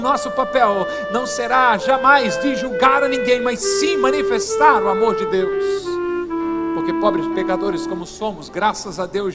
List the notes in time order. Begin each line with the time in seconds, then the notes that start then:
0.00 D5
1.79 C5
2.69 B4
3.61 G4
4.46 A4
5.36 G4
5.81 F4
6.26 E4